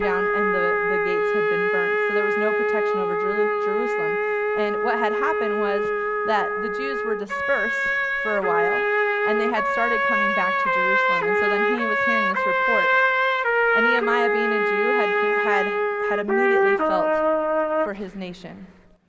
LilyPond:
\new Staff \with { instrumentName = "trumpet" } { \time 4/4 \tempo 4 = 107 gis'1~ | gis'1~ | gis'1~ | gis'4 cis''2 gis'4~ |
gis'4 cis''2 c''4 | gis'4 cis''4 c''2 | ais'4 gis'2.~ | gis'4 g'4 dis'2 | }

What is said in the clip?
down and the, the gates had been burnt. So there was no protection over Jerusalem. And what had happened was that the Jews were dispersed for a while and they had started coming back to Jerusalem. And so then he was hearing this report. And Nehemiah, being a Jew, had, had, had immediately felt for his nation.